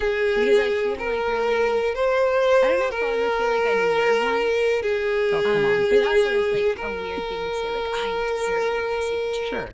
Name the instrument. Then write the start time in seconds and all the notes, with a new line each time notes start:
violin
0.00 G#4
0.98 A#4
1.94 C5
2.90 A#4
4.82 G#4
6.77 A#4